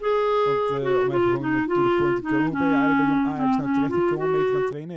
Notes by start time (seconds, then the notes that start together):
0.00 G#4
0.82 F#4
1.10 F4
1.39 D#4
1.67 F4
2.21 D#4
2.51 C#4
3.34 C4
3.61 C#4
3.89 F4
4.17 F#4